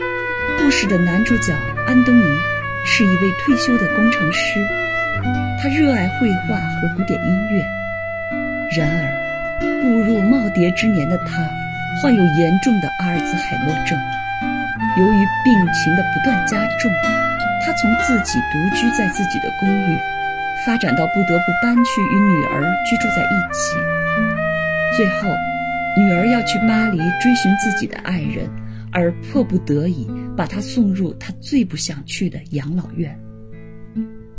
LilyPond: \new Staff \with { instrumentName = "trumpet" } { \time 4/4 \tempo 4 = 69 b'4 cis''4 d''4 cis''4 | d''4 e''4 fis''2 | e''1~ | e''4 fis''4 g''2~ |
g''4 a''4 g''4 e''4 | f''4 gis''4 g''2 | f''4 c''4 f''4 d''4 | dis''4 f''2 g''4 | }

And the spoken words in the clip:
故事的男主角安东尼是一位退休的工程师，他热爱绘画和古典音乐。然而，步入耄耋之年的他。患有严重的阿尔兹海默症，由于病情的不断加重，他从自己独居在自己的公寓，发展到不得不搬去与女儿居住在一起。最后，女儿要去巴黎追寻自己的爱人，而迫不得已把他送入他最不想去的养老院。